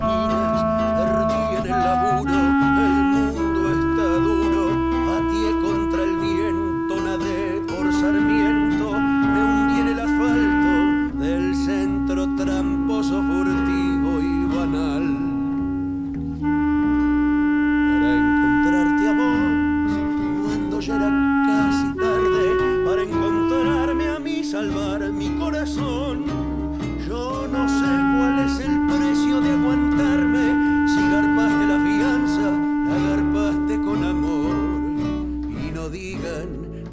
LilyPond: \new Staff \with { instrumentName = "clarinet" } { \time 4/4 \tempo 4 = 54 a4. b8 cis'4 e'4~ | e'2. d'4 | cis'4 d'4 cis'2~ | cis'2~ cis'8. d'4~ d'16~ |
d'2~ d'8. cis'4 fis'16~ | fis'8. e'4 d'2~ d'16~ | d'8. cis'4 d'2~ d'16~ | d'1 | }